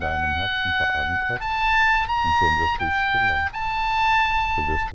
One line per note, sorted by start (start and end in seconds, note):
0.00 1.40 F#5
1.40 2.08 A5
2.08 2.79 A#5
2.79 3.49 G5
3.53 4.92 A5